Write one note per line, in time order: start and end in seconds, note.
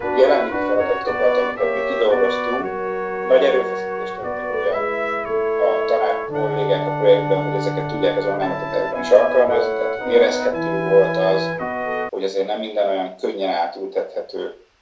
0.00 0.26 B3
0.00 0.25 D4
0.00 0.50 F#4
0.00 0.78 B4
0.25 0.52 C#4
0.25 0.50 E4
0.50 0.79 D4
0.50 1.56 F#4
0.50 0.76 B4
0.77 1.06 C#4
0.77 1.03 A#4
0.77 1.04 C#5
1.04 1.59 B3
1.04 1.55 B4
1.04 1.56 D5
1.55 2.11 A#3
1.55 2.08 G4
1.55 2.08 C#5
1.55 2.09 E5
2.08 2.60 B3
2.08 4.71 F#4
2.08 2.62 B4
2.08 2.63 D5
2.60 4.17 F#3
2.60 4.21 A#4
2.60 4.22 C#5
4.22 4.49 B3
4.22 5.27 B4
4.22 4.72 D5
4.49 4.74 A3
4.72 5.26 G#3
4.72 6.29 E4
4.72 5.25 E5
5.25 6.28 A3
5.25 8.93 A4
5.25 6.30 C#5
6.28 7.86 D3
6.28 8.40 D4
6.28 8.41 F#5
7.92 8.43 D4
8.41 8.95 C#4
8.41 9.99 E4
8.41 8.93 A5
8.93 9.47 B3
8.93 9.46 B4
8.93 9.46 G#5
9.47 10.00 A3
9.47 9.99 C#5
9.47 10.53 F#5
9.99 10.53 B3
9.99 10.51 D#4
9.99 11.83 B4
10.51 11.58 E3
10.51 11.56 E4
10.51 11.59 G#5
11.59 12.09 B3
11.59 12.09 F#4
11.59 12.09 D#5
11.84 12.09 A4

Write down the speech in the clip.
jelenléti feladatokat, amiket mi kidolgoztunk, nagy erőfeszítést tettek ugyan a tanár kollégák a projektben, hogy ezeket tudják az online oktatásban is alkalmazni, tehát érezhető volt az, hogy azért nem minden olyan könnyen átültethető